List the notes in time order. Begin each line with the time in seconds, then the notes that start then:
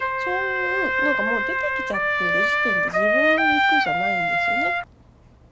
0.00 C5
1.93 D5
2.93 D#5
3.37 G5
3.85 F5